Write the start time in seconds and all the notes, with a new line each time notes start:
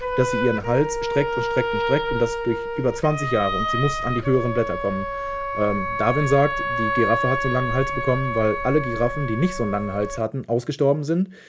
0.00 B4
0.63 A#4
3.02 D#5
4.23 C#5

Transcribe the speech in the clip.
dass sie ihren Hals streckt und streckt und streckt und das durch über 20 Jahre und sie muss an die höheren Blätter kommen. Ähm, Darwin sagt, die Giraffe hat so einen langen Hals bekommen, weil alle Giraffen, die nicht so einen langen Hals hatten, ausgestorben sind.